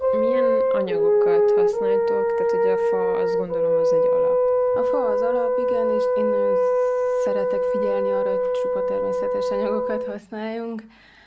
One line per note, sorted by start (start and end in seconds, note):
0.00 0.87 C5
0.87 1.72 G#4
1.72 3.46 A#4
3.48 10.19 B4